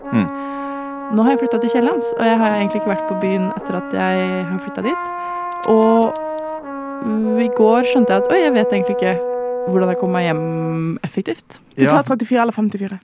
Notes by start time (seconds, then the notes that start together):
0.00 C#4
1.22 A#3
2.39 D#4
3.61 C#4
4.81 F4
6.03 D#4
6.62 C#4
7.21 B3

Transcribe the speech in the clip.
Mm. Nå har jeg flytta til Kiellands, og jeg har egentlig ikke vært på byen etter at jeg har flytta dit. Og uh, i går skjønte jeg at oi, jeg vet egentlig ikke hvordan jeg kommer meg hjem effektivt. Du tar 34 eller 54.